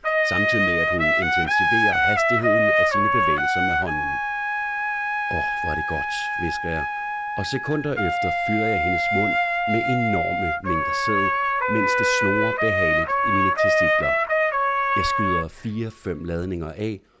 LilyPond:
\new Staff \with { instrumentName = "trumpet" } { \time 4/4 \tempo 4 = 124 dis''2 e''8 fis''8 gis''4 | fis''8 e''8 dis''4 cis''4 fis''4 | gis''1~ | gis''1~ |
gis''8 f''2.~ f''8~ | f''2 cis''2 | b'2 dis''4 cis''4 | dis''4 e''8 dis''8 cis''2 | }